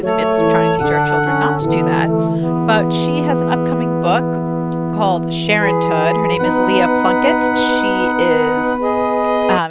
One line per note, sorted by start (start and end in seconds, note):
0.00 0.36 F#3
0.00 0.78 A3
0.00 2.39 A4
0.00 0.78 C#5
0.36 0.76 E3
0.78 1.60 D3
0.78 1.18 D4
0.78 1.58 F#5
1.21 1.61 C#4
1.58 6.39 E3
1.58 2.01 B3
1.58 6.38 E5
2.01 2.39 A3
2.39 5.59 B3
2.39 5.58 G#4
5.58 6.38 G#4
5.58 9.58 B4
6.38 9.58 B3
6.38 8.78 D#4
6.38 8.78 F#5
8.78 9.58 G#4
8.78 9.58 D#5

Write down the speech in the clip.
in the midst of trying to teach our children not to do that. But she has an upcoming book called Sharenthood. Her name is Leah Plunkett. She is um,